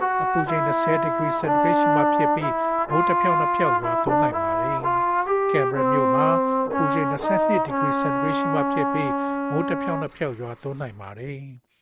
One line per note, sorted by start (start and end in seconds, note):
0.00 0.46 F#4
0.46 1.42 E4
1.46 2.41 D4
2.41 2.89 E4
2.89 3.82 F4
3.82 4.06 E4
4.08 4.32 D4
4.32 4.80 E4
4.83 5.26 F4
5.26 5.74 G4
5.74 6.70 C4
6.71 7.19 C#4
7.22 7.68 D#4
7.68 10.08 C#4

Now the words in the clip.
အပူချိန်20 degree centigrade ရှိမှဖြစ်ပြီး မိုးတစ်ဖြောင်းနှစ်ဖြောက်ရွာသွန်းနိုင်ပါတယ်။ကင်ဘရာမြို့မှာ အပူချိန်22 degree centigrade ရှိမှဖြစ်ပြီး မိုးတစ်ဖြောင်းနှစ်ဖြောက်ရွာသွန်းနိုင်ပါတယ်။